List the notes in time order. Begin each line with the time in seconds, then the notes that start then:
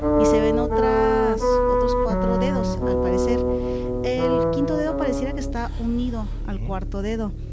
0.00 D3
0.69 A3
1.39 B3
2.08 F#3
2.77 B2
4.15 E3
4.83 C#3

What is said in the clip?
y se ven otras, otros cuatro dedos, al parecer. El quinto dedo pareciera que está unido al cuarto dedo,